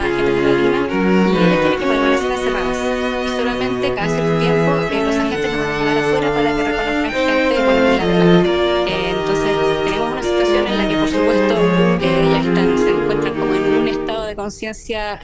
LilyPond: <<
  \new Staff \with { instrumentName = "violin" } { \time 4/4 \tempo 4 = 135 gis'2 ais'4 b'4 | cis''4 dis''2.~ | dis''4 e''2. | fis''2 f''2 |
g''4 f''4 dis''4 d''4 | dis''2. d''4 | dis''4 c''4 cis''4 c''8 ais'8 | gis'2 g'2 | }
  \new Staff \with { instrumentName = "violin" } { \time 4/4 f'2 fis'2~ | fis'1~ | fis'4 gis'2 a'4~ | a'1 |
c''2 a'4 ais'4~ | ais'1~ | ais'4 gis'2 g'4 | f'2 dis'2 | }
  \new Staff \with { instrumentName = "viola" } { \time 4/4 cis'2. dis'4 | cis'4 b2.~ | b2. cis'4 | d'1 |
dis'4 c'4 f'2 | g'2. f'4 | dis'2 gis8 ais8 c'4~ | c'4 ais2. | }
  \new Staff \with { instrumentName = "cello" } { \time 4/4 cis2 fis4 f8 dis8 | ais4 b2. | b,4 e2 a4 | d2. d'4 |
c'4 a4 f4 ais4 | dis2. ais8 gis8 | g8 dis8 gis8 g8 f4 e4 | f8 dis8 d4 dis2 | }
>>